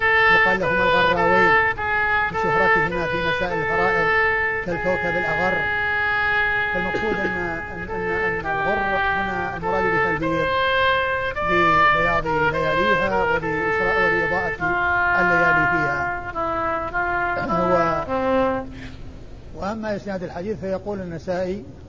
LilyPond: \new Staff \with { instrumentName = "oboe" } { \time 4/4 \tempo 4 = 103 a'4 b'4 a'4 gis'4 | a'4 b'4 a'2 | gis'1~ | gis'4. a'4 g'4.~ |
g'8 a'4 c''2 d''8~ | d''4 ais'8 c''4 ais'8 a'4~ | a'4 f'2. | e'4 f'4 e'4 c'4 | }